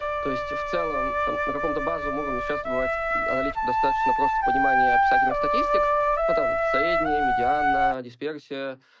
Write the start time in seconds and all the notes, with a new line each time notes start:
0.00 D5
2.64 E5
3.55 A5
4.42 G5
5.30 D5
6.16 E5
7.04 F#5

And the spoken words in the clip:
То есть в целом там, на каком-то базовом уровне часто бывает аналитику достаточно просто понимания описательных статистик, ну, там, средняя, медиана, дисперсия,